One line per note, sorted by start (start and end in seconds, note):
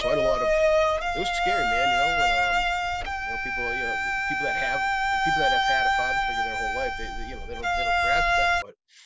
0.00 1.00 D#5
1.00 3.04 F5
3.05 7.62 G5
7.62 8.62 F5